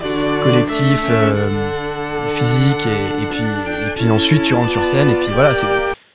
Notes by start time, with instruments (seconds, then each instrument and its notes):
0.00 cello D3, viola D4, violin F#4 D5
0.68 cello A3, violin A4 E5
1.01 viola C#4
1.31 cello D3, viola D4, violin F#5
3.33 cello D4
3.65 violin G5
3.95 cello C#4, viola E4, violin A5
4.61 cello B3, viola F4, violin D5
5.30 cello A#3, viola G4, violin G5